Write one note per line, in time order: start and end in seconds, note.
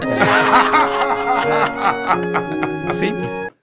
0.00 0.71 C4
0.00 0.72 D#4
0.00 1.42 G#4
0.00 0.70 D#5
0.72 3.49 C#4
0.72 1.42 C#4
0.72 1.75 F5
1.42 2.11 A#3
1.42 2.10 A#4
1.75 2.10 F#5
2.10 2.45 F3
2.10 2.45 G#4
2.10 3.49 G#5
2.45 2.80 D#3
2.45 2.80 F#4
2.82 3.15 F3
2.82 3.18 G#4
3.15 3.49 F#3
3.15 3.49 A#4